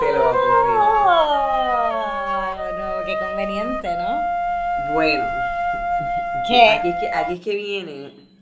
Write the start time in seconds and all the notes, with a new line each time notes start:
0.01 A#4
0.32 C5
0.62 C#5
1.29 D#5
1.90 C#5
2.55 D#5
3.85 F5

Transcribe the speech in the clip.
De lo No, qué conveniente, ¿no? Bueno. ¿Qué? Aquí es que, aquí es que viene.